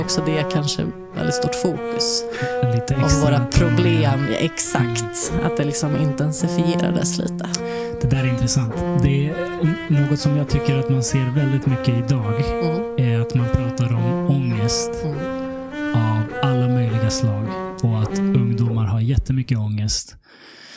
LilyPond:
\new Staff \with { instrumentName = "double bass" } { \time 4/4 \tempo 4 = 103 fis2 b4 ais4 | b4 cis'4 d'4 e'4 | f'4 ais4 c'4 f4~ | f4 ais4 c'4 f4 |
f'8 e'8 d'8 c'8 ais4 dis'8 d'8 | c'4 ais2 c'4 | f4 ais4 c'4 d'4 | b4 c'4 fis4 g4 | }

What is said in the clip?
också det kanske väldigt stort fokus. Lite extra våra problem, ja, exakt. Att det liksom intensifierades lite. Det där är intressant. Det är något som jag tycker att man ser väldigt mycket idag. Mm. är att man pratar om ångest Mm. av alla möjliga slag och att ungdomar har jättemycket ångest.